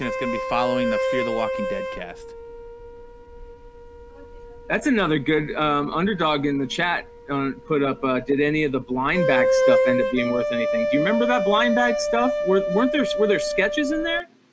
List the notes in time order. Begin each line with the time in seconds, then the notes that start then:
0.00 C5
1.99 A#4
9.13 C5
10.16 D5